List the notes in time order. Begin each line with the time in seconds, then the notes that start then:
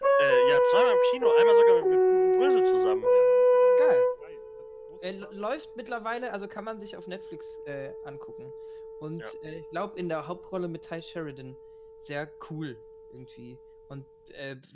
0.01 C#5
0.29 B4
1.21 A#4
1.81 F#4
3.02 B4
4.18 A4